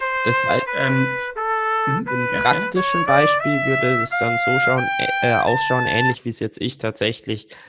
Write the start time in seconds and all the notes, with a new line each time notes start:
0.00 C5
0.66 B4
1.35 A4
2.06 B4
2.75 C#5
3.06 D5
3.40 E5
4.10 F5
4.77 G5
5.46 A5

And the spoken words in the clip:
Das heißt, ähm, mhm, im ja, praktischen gerne. Beispiel würde es dann so schauen, äh, ausschauen, ähnlich wie es jetzt ich tatsächlich